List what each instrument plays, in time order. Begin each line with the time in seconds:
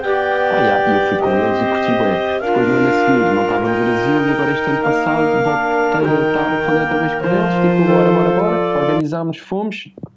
0.00 double bass B3, saxophone G4, clarinet D5 G5
1.20 double bass C4, clarinet C5 D#5
2.39 double bass D4, saxophone F4, clarinet A#4 F5
3.62 double bass D#4, clarinet G5
4.22 saxophone D#4
4.82 double bass A#3, clarinet F5
5.42 saxophone D4
6.02 double bass D#3, saxophone D#4, clarinet G5
6.62 saxophone A#3
7.21 double bass F3, saxophone F4, clarinet C5
7.84 clarinet A4
8.44 clarinet D5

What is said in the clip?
Pá, já, e eu fui com eles e curti bué. Depois, no ano a seguir, não estava no Brasil e agora este ano passado voltei a estar, falei outra vez com eles, tipo, bora, bora, bora, organizámos, fomos.